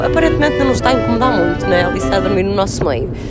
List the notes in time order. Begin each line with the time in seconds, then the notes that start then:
0.00 B3 D4 F#4 B4
0.19 E4 C#5
0.38 F#4 B4 D5
0.79 C#4 E4 A4 E5
1.20 D4 F#5
1.57 B3 G4 G5
1.99 C4 E5
2.19 D4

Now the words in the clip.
Aparentemente não nos está a incomodar muito, não é? Alice está a dormir no nosso meio.